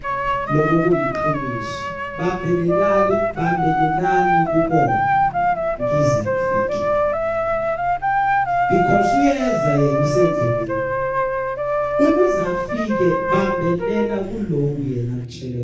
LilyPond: \new Staff \with { instrumentName = "flute" } { \time 4/4 \tempo 4 = 135 cis''4 dis''4 e''8 dis''8 cis''4~ | cis''2 d''4 e''8 fis''16 g''16 | fis''4 g''4 e''8 f''8 g''4 | f''8 e''8 d''4 c''4 d''4 |
e''4. f''8 g''4 f''4~ | f''4 e''4 d''2 | c''2 d''2 | c''8 d''16 dis''16 c''2 ais'4 | }